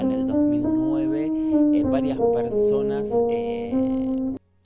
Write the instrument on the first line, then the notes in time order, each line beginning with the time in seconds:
tuba
0.00 C4
0.30 D4
0.63 D#4
1.51 D4
1.83 C4
2.18 A#3
2.49 G#3
3.10 A#3
3.71 C4